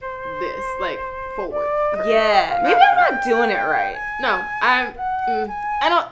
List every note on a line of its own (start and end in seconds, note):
0.01 1.50 C5
1.50 1.95 D5
1.95 2.44 D#5
2.47 2.95 F5
2.95 3.92 G5
3.92 4.91 G#5
4.96 5.46 F#5
5.47 5.93 G#5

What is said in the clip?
this, like forward. curve. Yeah, maybe I'm not doing it right. No, I'm. Mm, I don't.